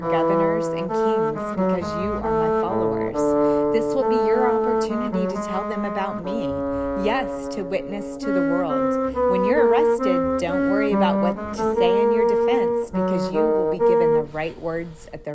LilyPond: \new Staff \with { instrumentName = "bassoon" } { \time 4/4 \tempo 4 = 135 e2 a4 gis8 fis8 | gis4 a4 a,4 d4~ | d4 a2 gis8 fis8 | gis2 cis2~ |
cis2~ cis8 cis'4 c'8~ | c'8 b4 ais4 c'4 cis'8~ | cis'8 g4 gis8 a8 ais4.~ | ais4 fis4 dis4 ais4 | }